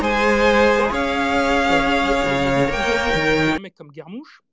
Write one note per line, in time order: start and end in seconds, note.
0.00 0.90 G#3
0.00 2.67 G#4
0.00 0.91 C5
0.00 0.92 G#5
0.91 2.25 C#4
0.91 3.58 C#5
0.91 2.72 F5
2.25 2.68 C#3
2.67 3.13 A#3
2.67 3.57 A#4
2.67 3.58 G5
3.14 3.58 D#3